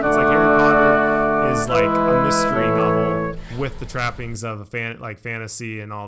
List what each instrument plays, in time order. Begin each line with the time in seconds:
0.00 bassoon D3, oboe F#4, flute D5
0.06 clarinet A3
1.66 bassoon E3, clarinet G#3, oboe E4, flute B4
2.49 bassoon A2, clarinet E3, flute C#5